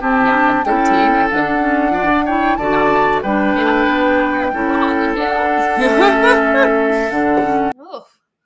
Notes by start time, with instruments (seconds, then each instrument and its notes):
0.00 clarinet C4, bassoon C4, oboe G4, flute A5
0.30 clarinet D4
0.64 bassoon C#4, clarinet E4, oboe A4, flute G5
1.30 clarinet D4, bassoon D4, flute F#5
1.59 clarinet C#4
1.92 clarinet D4, oboe D5
2.25 clarinet E4, oboe C#5, flute G5
2.56 bassoon D3, clarinet F#4, oboe D5, flute A5
3.22 bassoon G3, clarinet D4, oboe B4, flute G5
3.55 bassoon A3
3.86 bassoon B3
4.53 bassoon C#4, clarinet E4, oboe A4
5.15 bassoon D4, clarinet D4, flute F#5
5.80 bassoon A3, clarinet C#4, flute E5
7.09 bassoon D3, clarinet D4, flute F#5
7.41 clarinet C#4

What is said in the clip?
yeah, at 13 I couldn't ooh, could not imagine. Man, I barely knew how to wear a bra. The hell? Ugh.